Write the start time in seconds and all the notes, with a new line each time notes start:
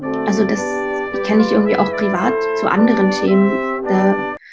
0.00 A3 C4 F#4 D5
0.54 B3 D4 G4
1.11 G3 G4 B4
1.37 F4
1.63 G#3 E4 E5
1.93 D5
2.16 A3 A4 C5
2.73 B3 D4 G4 D5
3.27 C4 E5
3.83 B3 D4 D5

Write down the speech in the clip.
Also das, ich kenne ich irgendwie auch privat zu anderen Themen. Da